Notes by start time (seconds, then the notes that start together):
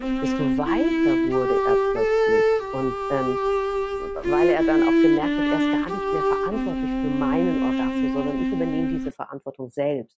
0.00 C4
0.66 E4
1.31 G4
1.95 A4
2.59 G4
4.24 F4
4.58 E4
5.20 D4
5.89 G4
6.51 C4